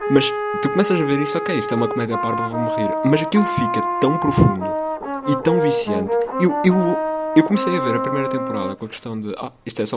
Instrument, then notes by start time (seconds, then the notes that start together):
trombone
0.00 G#4
2.11 F4
2.51 D#4
3.34 F4
4.59 D#4
5.03 C#4
5.22 C4
5.44 A#3
5.84 G#3
6.05 A#3
6.30 C4
6.47 D4
6.69 D#4
7.52 C4